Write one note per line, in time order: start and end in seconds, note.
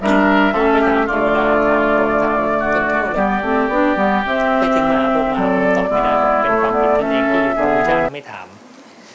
0.00 0.54 G3
0.00 0.53 D4
0.00 0.54 A#4
0.00 1.08 E5
0.53 1.09 A3
0.53 1.08 C#4
0.53 0.81 A4
0.81 1.06 G4
1.06 3.15 D3
1.06 3.14 A3
1.06 2.57 F4
1.06 4.24 D5
2.59 3.14 F#4
3.14 3.41 G3
3.14 3.41 B3
3.14 5.34 G4
3.41 3.68 A3
3.41 3.71 C4
3.68 3.96 B3
3.68 3.96 D4
3.96 4.24 G3
3.96 4.23 B3
4.26 5.89 C4
4.26 5.36 C4
4.26 5.36 E5
5.34 5.89 F#3
5.34 5.89 A4
5.34 6.44 D5
5.89 6.44 G#3
5.89 6.44 B3
5.89 6.99 E4
6.44 7.27 A3
6.44 6.70 A3
6.44 6.71 C#5
6.70 6.98 B3
6.70 7.00 D5
6.98 7.53 C#4
6.98 7.55 A4
6.98 8.08 E5
7.27 7.54 C#3
7.55 7.83 D3
7.55 8.08 B3
7.55 8.08 G#4
7.83 8.08 E3